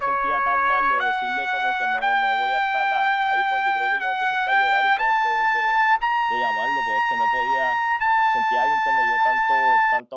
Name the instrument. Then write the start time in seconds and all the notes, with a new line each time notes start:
trumpet
0.00 C#5
1.00 F#5
2.01 G5
4.00 F#5
4.48 G5
4.98 A5
6.00 A#5
8.00 A5